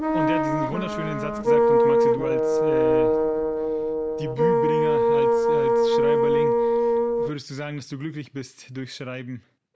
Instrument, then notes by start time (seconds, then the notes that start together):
bassoon
0.00 D#4
0.72 G#3
1.44 A#3
2.17 D#3
4.36 A#3